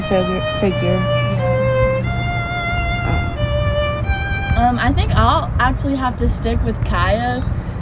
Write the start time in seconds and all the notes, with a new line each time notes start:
0.00 D#5
0.70 D5
1.38 C5
2.03 F5
3.36 D5
4.03 G5